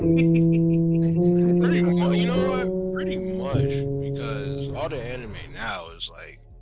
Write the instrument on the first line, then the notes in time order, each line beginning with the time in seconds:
tuba
0.00 E3
1.15 F3
2.34 F#3
3.53 C#3